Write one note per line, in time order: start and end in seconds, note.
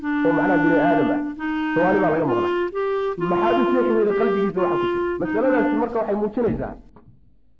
0.00 1.35 D4
1.36 2.25 D#4
2.25 2.70 F4
2.71 3.16 G4
3.17 4.06 F4
4.06 4.51 G4
4.54 5.20 F4
5.20 5.40 D#4
5.40 5.85 D4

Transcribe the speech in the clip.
Oo macnaha bini aadam ah. Soomaali baa laga maqlaa. Maxaad u jeexi weyda qalbigiisa waxa ku jira. Masaladaasi marka waxay muujinaysaa